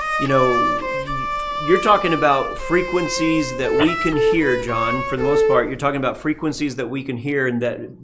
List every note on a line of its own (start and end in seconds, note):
0.00 0.26 D#5
0.28 0.79 D5
0.80 1.06 C5
1.06 2.59 D5
2.59 3.62 C5
3.63 3.86 A4
3.86 4.12 E5
4.12 4.38 A4
4.40 4.66 B4
4.67 5.17 C#5
5.17 5.69 A4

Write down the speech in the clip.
you know, you're talking about frequencies that we can hear, John, for the most part. You're talking about frequencies that we can hear and that